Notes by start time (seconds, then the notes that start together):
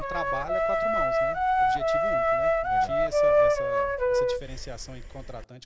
0.00 C#5
0.46 E5
1.34 F#5
1.78 E5
2.63 F#5
2.87 E5
3.11 D5
3.55 C#5
3.98 B4